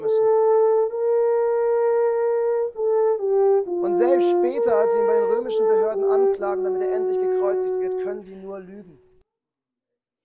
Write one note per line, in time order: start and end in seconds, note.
0.00 0.90 A4
0.90 2.72 A#4
2.75 3.18 A4
3.18 3.64 G4
3.66 4.53 F4
4.53 5.44 A#4
5.45 5.90 A4
5.91 6.36 G4
6.40 8.21 F#4